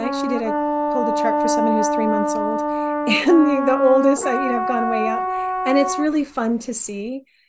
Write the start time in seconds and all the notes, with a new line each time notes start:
0.00 C#4
0.43 D4
3.27 C#4
4.21 F#4